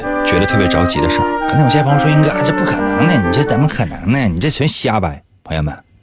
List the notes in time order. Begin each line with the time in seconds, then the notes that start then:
0.00 B3 D4 G4 D5
0.47 C4 D#5
0.93 D4 F4 A#4 A#5
1.37 D#4 G5
1.64 D4
1.85 C4 D#4 G4 F5
2.09 D#5
2.30 F#3 D4 A4 D5
2.55 C5
2.75 G3 G4 A#4
3.21 C3 D#4 A4
3.44 D3 D4 F#4
3.57 C4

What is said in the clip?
觉得特别着急的事儿，可能有些朋友说：“英哥，这不可能呢，你这怎么可能呢？你这纯瞎掰。”朋友们，